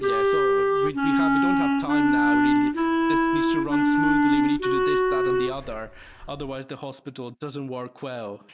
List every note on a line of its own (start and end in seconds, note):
0.00 0.92 G4
0.93 1.85 C#4
1.85 2.74 D4
2.74 3.66 E4
3.67 4.59 D4
4.59 5.51 F#4